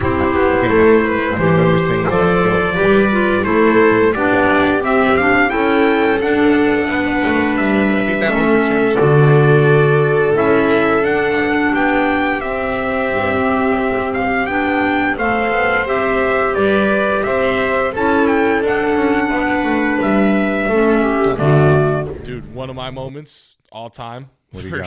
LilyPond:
<<
  \new Staff \with { instrumentName = "trumpet" } { \time 4/4 \tempo 4 = 87 c''2. d''4~ | d''4 c''4 d''4 e''8 f''8 | g''4 fis''2 e''4~ | e''4 d''2 e''4 |
fis''4 g''4 e''2~ | e''8 f''8 g''4 f''4 e''4 | d''4 e''4 a''8 g''8 fis''4~ | fis''4 e''2 d''4 | }
  \new Staff \with { instrumentName = "viola" } { \time 4/4 g'4 a'8 b'8 c''2 | b'4 a'4 g'2 | a'2 b'2 | a'1~ |
a'4 g'2.~ | g'2 c''2 | b'4 c''4 a'2 | b'2 a'8 g'8 fis'4 | }
  \new Staff \with { instrumentName = "clarinet" } { \time 4/4 e'2 g'4 a'4 | g'8 f'8 e'4 d'4 c'8 d'8 | e'4 d'2. | cis'4 fis'2 e'4 |
d'2 c'2~ | c'4 d'4 a'4 g'4~ | g'2 e'4 d'4~ | d'2 cis'4 a4 | }
  \new Staff \with { instrumentName = "double bass" } { \time 4/4 c'8 b8 a4 e4 f4 | g4 a4 b4 c'4 | cis'4 d'4 b8 a8 g4 | a4 d2 cis'4 |
d'4 b4 c'2~ | c'4 b4 a8 b8 c'4 | g4 c'4 cis'4 d'8 cis'8 | b8 a8 g4 a4 d4 | }
>>